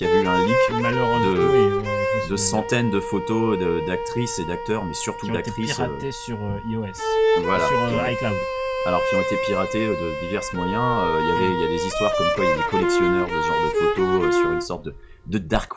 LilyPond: \new Staff \with { instrumentName = "violin" } { \time 4/4 \tempo 4 = 131 a'8 ais'8 c''8 a'16 c''16 ais'4 g'4 | c''4 ais'2.~ | ais'1~ | ais'2.~ ais'16 a'8.~ |
a'16 b'4 c''2~ c''8.~ | c''2. ais'4~ | ais'2 dis''8 d''8 c''8 ais'16 a'16 | f'4 ais'4 gis'8 fis'8 f'4 | }